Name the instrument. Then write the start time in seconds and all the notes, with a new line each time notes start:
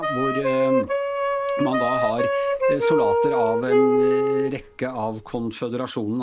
saxophone
0.00 D#5
0.42 C5
0.86 C#5
1.71 D#5
2.15 C#5
2.59 C5
2.78 A#4
3.66 G#4